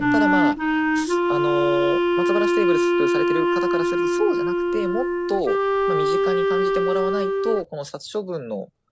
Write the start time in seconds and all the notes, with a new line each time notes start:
0.00 D4
0.56 D#4
1.06 F4
5.43 G4